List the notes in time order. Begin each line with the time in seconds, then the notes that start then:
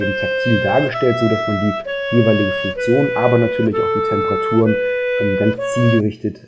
0.00 C5
0.92 E5
1.85 C#5
2.76 B4
3.71 A4
4.64 B4
5.57 C#5